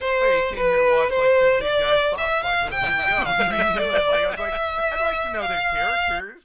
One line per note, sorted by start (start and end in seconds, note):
0.00 0.55 C5
0.56 1.10 B4
1.10 1.61 C5
1.61 2.15 D5
2.17 2.42 E5
2.42 2.69 F5
2.71 3.25 G5
3.25 3.51 F5
3.51 3.78 E5
3.78 4.32 D5
4.36 5.41 E5
5.41 6.20 F5